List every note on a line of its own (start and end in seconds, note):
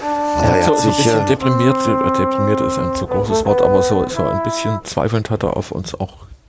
0.00 1.38 D4
1.38 3.07 C4
3.07 3.24 B3
3.28 3.45 A3
3.46 4.13 B3
4.13 4.82 E4